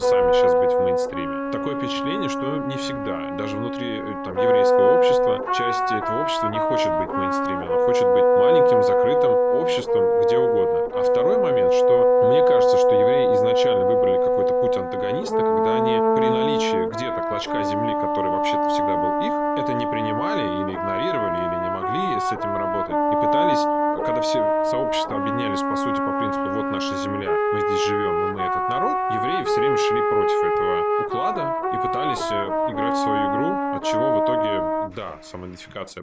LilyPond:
\new Staff \with { instrumentName = "trombone" } { \time 4/4 \tempo 4 = 55 b4 cis'2. | b4 fis'8 e'8 dis'8 cis'8 b4~ | b4 ais4 b2~ | b2 a4. e'8 |
d'2. e'4 | fis'8 e'8 d'4 dis'4 cis'4~ | cis'4 gis'4 fis'4 gis'4~ | gis'8 fis'16 e'16 fis'8 e'16 dis'16 cis'4 dis'4 | }